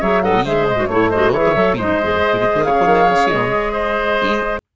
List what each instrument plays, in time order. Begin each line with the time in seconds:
0.00 bassoon F#3, clarinet G#4, oboe C#5, flute E5
0.22 clarinet A4, oboe D#5, flute F#5
0.45 bassoon G#3, clarinet G#4, oboe C5, flute E5
0.67 flute D#5
0.76 clarinet F#4
0.85 bassoon A3, clarinet E4, flute C#5, oboe C#5
1.09 clarinet F#4, oboe C5, flute D#5
1.32 bassoon E3, clarinet G#4, oboe C#5, flute E5
1.55 bassoon F#3, clarinet A4
1.77 bassoon G#3, clarinet D#4, oboe C5, flute D#5
2.02 clarinet G#4
2.63 bassoon C#3, oboe C#5, flute F5
2.85 bassoon D#3
3.09 bassoon C#3
3.27 bassoon G#3, flute D#5
3.72 oboe C5